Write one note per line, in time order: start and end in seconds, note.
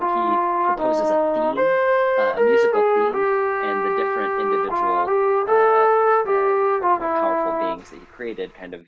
0.00 0.78 F4
0.78 1.55 D#4
1.55 2.33 C5
2.36 2.73 A#4
2.73 3.12 G#4
3.12 4.68 G4
4.70 5.06 F4
5.06 5.45 G4
5.47 6.24 A4
6.25 6.82 G4
6.82 7.00 F4
7.00 7.77 E4